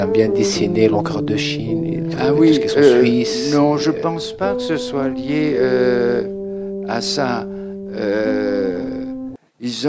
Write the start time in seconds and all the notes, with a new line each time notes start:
0.00 A3
0.26 G3
0.55 F3
0.83 E3
1.10 D3
1.66 E3
2.18 A3
4.42 B3
4.96 C4
5.50 G3
8.23 C4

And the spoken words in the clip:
aiment bien dessiner l'encre de Chine et tout, ah oui, ce qui est euh, suisse. Non, je ne pense pas que ce soit lié euh, à ça. ils